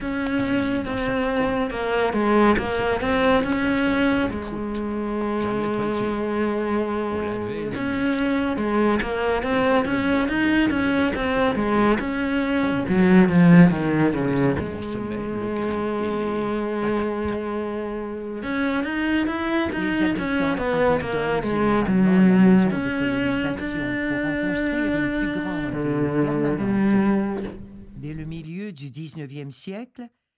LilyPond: \new Staff \with { instrumentName = "cello" } { \time 4/4 \tempo 4 = 70 cis'4 c'4 ais8 gis8 ais8 c'8 | cis'4 gis2.~ | gis4 cis'4 gis8 ais8 c'8 cis'8 | dis'8 cis'8 c'8 gis8 cis'4 fis8 f8 |
dis8 cis8 gis2.~ | gis4. cis'8 dis'8 e'8 dis'8 cis'8 | b8 ais8 gis8 fis4 cis'4 d'8~ | d'2 d4 g4 | }